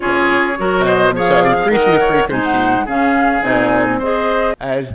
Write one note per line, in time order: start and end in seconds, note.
0.00 0.58 C#4
0.00 0.54 F4
0.00 0.58 G#4
0.00 0.83 C#5
0.57 1.11 F#3
0.57 1.14 F#4
0.57 0.85 A#4
0.85 1.14 C5
0.85 1.14 D#5
1.11 1.68 F3
1.11 1.71 G#4
1.11 1.44 C#5
1.18 1.70 F5
1.44 1.55 D5
1.55 1.70 F5
1.68 2.25 D#3
1.68 2.29 A#4
1.68 2.00 D#5
1.68 2.27 F#5
2.00 2.28 C#5
2.28 2.87 G#3
2.28 2.86 D#4
2.28 2.85 C5
2.28 2.44 G#5
2.44 2.87 F#5
2.85 3.41 C#3
2.85 3.42 C#4
2.85 3.98 G#4
2.85 3.42 F5
3.41 4.54 C4
3.41 3.99 D#4
3.41 3.99 G#5
3.98 4.54 G#4
3.98 4.54 C5
3.98 4.54 D#5